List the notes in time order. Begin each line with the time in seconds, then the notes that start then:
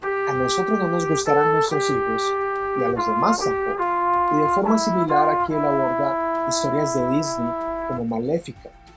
0.02 G4
1.26 A4
1.71 G4
2.96 F4
3.40 G4
3.78 F4
4.67 E4
5.08 F4
5.50 E4